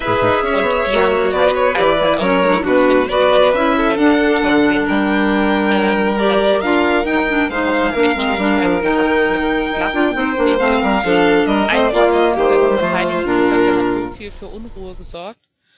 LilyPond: <<
  \new Staff \with { instrumentName = "violin" } { \time 4/4 \tempo 4 = 136 e''2. d''8 cis''8 | d''4 cis''4 b'4 d''4 | e''4 fis''2 g''4~ | g''2 d''4 f''4 |
g''4 f''2. | g''1 | f''2 dis''4 d''8 dis''8 | c''2 ais'2 | }
  \new Staff \with { instrumentName = "violin" } { \time 4/4 b'4 cis''2 b'4~ | b'4 ais'4 fis'4 b'4~ | b'8 a'2~ a'8 ais'4~ | ais'1~ |
ais'4 c''4 ais'2~ | ais'2. c''4~ | c''8 ais'8 a'4 ais'8 c''8 f'4 | g'4 f'2. | }
  \new Staff \with { instrumentName = "clarinet" } { \time 4/4 gis'2 fis'2 | g'8 e'8 cis'8 d'16 e'16 d'4 fis'4 | e'4 d'2.~ | d'2 g'4 f'4 |
dis'8 d'8 dis'4 d'8 c'8 d'4 | dis'2~ dis'8 f'8 dis'8 d'8 | c'4 d'4. c'8 ais4~ | ais8 a16 g16 a4 d'2 | }
  \new Staff \with { instrumentName = "bassoon" } { \time 4/4 e'8 dis'8 cis'8 b8 ais4 b4 | e4 fis4 b,4 b4 | cis'4 d'4 d4 g4~ | g2. d'4 |
dis'4 gis4 ais8 gis8 g8 f8 | dis2 dis'8 d'8 c'8 ais8 | a8 g8 f4 g8 a8 ais4 | dis4 f4 ais,2 | }
>>